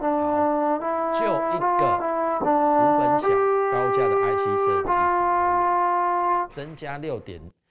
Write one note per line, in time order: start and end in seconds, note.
0.00 0.80 D4
0.80 1.60 E4
1.60 2.00 F4
2.00 2.40 E4
2.43 3.22 D4
3.22 4.85 G4
4.87 6.49 F4